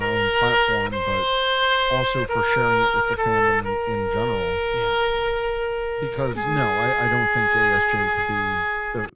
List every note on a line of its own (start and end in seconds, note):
0.00 0.89 A#4
0.91 2.27 C5
2.29 3.17 A#4
3.17 3.62 A4
3.64 6.35 A#4
6.35 9.08 G#4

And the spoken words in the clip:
our own platform, but also for sharing it with the fandom in, in general. yeah Because Mhm. no, I, I don't think ASJ could be the